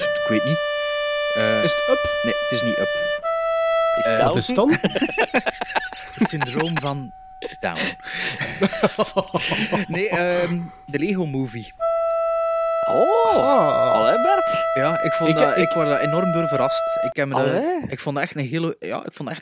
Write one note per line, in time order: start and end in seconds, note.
0.00 3.21 D5
3.21 4.28 E5
4.28 11.78 F#5
11.79 17.12 E5